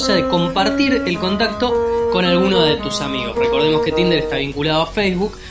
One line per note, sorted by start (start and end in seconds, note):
0.00 0.55 C4
0.55 1.10 C#4
1.12 1.66 G#3
1.66 2.22 A#3
2.23 2.51 C4
2.51 2.77 A#3
2.77 3.33 G#3
3.33 3.88 A#3
3.88 4.44 D#3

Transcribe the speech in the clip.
sea, de compartir el contacto con alguno de tus amigos. Recordemos que Tinder está vinculado a Facebook,